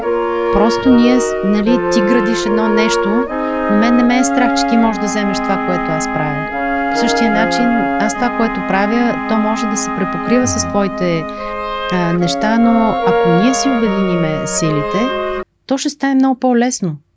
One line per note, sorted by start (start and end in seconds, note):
0.00 0.82 A#3
0.00 0.83 F4
0.00 1.62 A#4
0.00 0.82 C#5
0.82 1.63 D#3
0.82 1.65 F#4
0.82 1.64 D#5
1.65 2.46 F3
1.65 3.26 F4
1.65 2.43 A4
1.65 2.46 C5
2.43 3.27 A#3
2.43 3.24 A#4
2.43 3.27 C#5
3.26 4.08 C4
3.26 4.07 D#4
3.26 11.37 G#4
3.26 4.08 D#5
4.08 4.89 C#4
4.08 4.90 C#4
4.08 4.89 F5
4.89 6.51 G#3
4.89 6.50 C4
4.89 6.50 D#5
6.50 6.92 C#3
6.50 8.12 C#4
6.50 8.12 F5
6.93 7.31 D#3
7.31 7.71 F3
7.72 8.12 C#3
8.12 12.19 G#3
8.12 11.37 C4
8.12 12.18 D#5
11.37 12.98 G#4
11.37 12.18 C5
12.19 12.59 C#4
12.19 14.61 C#5
12.19 13.81 F5
12.61 13.01 C4
12.98 13.41 A#3
12.98 14.60 A#4
13.42 13.82 G#3
13.82 14.62 F#3
13.82 15.43 D#5
14.61 15.43 G#3
14.61 15.04 G#4
14.61 15.42 C5
15.05 15.43 F#4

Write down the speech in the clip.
Просто ние, нали, ти градиш едно нещо, но мен не ме е страх, че ти можеш да вземеш това, което аз правя. По същия начин, аз това, което правя, то може да се препокрива mm-hmm. с твоите а, неща, но ако ние си обединиме силите, то ще стане много по-лесно.